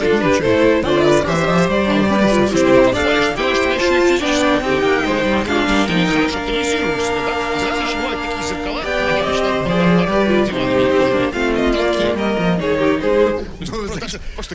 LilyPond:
<<
  \new Staff \with { instrumentName = "violin" } { \time 4/4 \tempo 4 = 143 a'8 b'8 c''4 d''4 e''4 | d''2 c''4 f''4 | g''4 a''4 g''2~ | g''4 f''4 g''4 f''4~ |
f''1~ | f''4 g''4 dis''4 d''4~ | d''4 c''2 f''8 dis''8 | d''4 dis''4 cis''4 c''4 | }
  \new Staff \with { instrumentName = "violin" } { \time 4/4 f'8 g'8 a'4 c''8 b'8 c''4~ | c''4 b'4 g'4 d''4 | c''2 d''4 g'4 | c''4 f'8 ais'2~ ais'8~ |
ais'1~ | ais'4 d''4. c''4. | b'4 g'2 f'4~ | f'4 ais'4 gis'8 g'8 gis'4 | }
  \new Staff \with { instrumentName = "viola" } { \time 4/4 d'4 e'4 f'4 g'4~ | g'8 d'8 g'8 f'8 e'4 a'4 | g'4 f'4 d'4 dis'4~ | dis'4 d'4 dis'4 d'4~ |
d'1~ | d'4 g'2 gis'4 | g'8 f'8 dis'4. d'8 c'4 | ais2 dis'2 | }
  \new Staff \with { instrumentName = "cello" } { \time 4/4 d'4 a4 d4 e8 f8 | g2 c'4 d'4 | e'4 f'4 b4 c'8 ais8 | gis8 g8 gis8 g8 f8 dis8 ais4~ |
ais1~ | ais4 b4 c'4 f4 | g4 c4 c'8 ais8 a4 | ais8 gis8 g8 f8 dis4 gis4 | }
>>